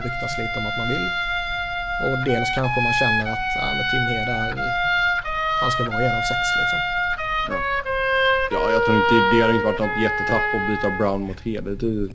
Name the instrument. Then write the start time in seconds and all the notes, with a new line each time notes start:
oboe
0.00 F5
2.27 F#5
2.63 G#5
3.25 F#5
4.56 F5
5.24 D#5
5.90 F5
7.17 D#5
7.49 C#5
7.84 C5
8.50 A#4
9.81 G#4